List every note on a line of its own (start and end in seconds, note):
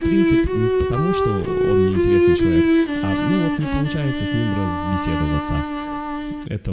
0.01 0.46 E4
0.46 0.93 F#4
0.93 1.41 G4
1.45 1.93 F#4
1.95 2.38 F4
2.38 2.86 E4
2.87 3.59 D4
3.62 3.84 C#4
3.84 6.46 D4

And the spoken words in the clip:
принципе, не потому, что он неинтересный человек, а ну вот не получается с ним разбеседоваться. Это